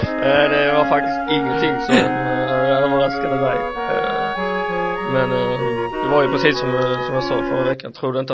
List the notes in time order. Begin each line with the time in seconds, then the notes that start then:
0.00 C4 D#4 G#4 D#5
0.64 C#4 F5
1.24 A#3 A#4 F#5
1.88 C4 D#4 G#4
2.46 C#4 F5
3.09 G#4 C#5
3.42 B3
3.73 A#3 A#4 F#5
4.03 G#3
4.35 F#3 G#4 G#5
4.67 F3
4.95 F#3 A#5
5.55 A#3 F#4
5.73 F4
5.89 D#4 F#4 A#4
6.20 C#4 B4
6.51 B3 D#5 G#5
7.12 C#4 F4 C#5
7.44 B4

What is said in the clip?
Uh, det var faktiskt ingenting som uh, överraskade mig. Uh, men ehm, det var ju precis som, eh, som jag sa förra veckan, trodde inte